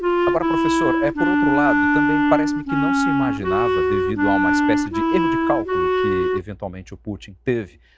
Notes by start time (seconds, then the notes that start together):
0.00 F4
0.38 E4
1.13 D4
2.64 C#4
3.41 F#4
4.13 D4
4.90 E4
5.65 F#4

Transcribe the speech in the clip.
Agora, professor, é por outro lado, também parece-me que não se imaginava, devido a uma espécie de erro de cálculo que eventualmente o Putin teve